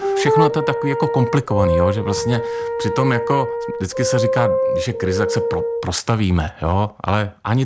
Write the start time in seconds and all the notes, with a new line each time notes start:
0.00 G4
0.24 A4
0.47 A#4
1.48 C5
1.94 A#4
3.91 C5
4.90 A#4